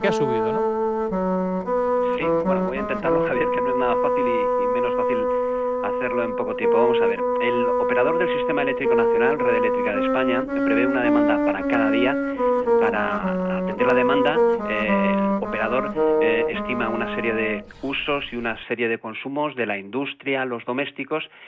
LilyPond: \new Staff \with { instrumentName = "bassoon" } { \time 4/4 \tempo 4 = 109 a2 fis4 b4 | e8 fis8 gis8 e8 b2~ | b1 | ais4 b2. |
ais4 b4 c'4 cis'4 | d'4 cis'4. b8 ais8 gis8 | fis4 b4 ais8 gis8 g4 | gis4 dis4 gis2 | }